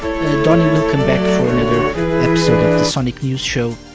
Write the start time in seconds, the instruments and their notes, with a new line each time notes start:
0.00 cello A3, viola E4, violin A4 C#5
0.95 cello F#3, viola A3, violin D5
1.45 cello D3, violin F#4 C#5
1.93 cello E3, viola E4, violin G#4 B4
2.45 viola D4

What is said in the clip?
uh, Donnie will come back for another episode of the Sonic News Show